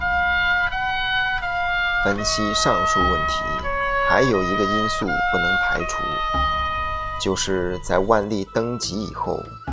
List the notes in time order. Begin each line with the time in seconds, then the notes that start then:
0.00 F5
0.70 F#5
1.41 F5
2.17 D#5
3.62 C#5
4.32 D#5
5.06 F5
5.79 D#5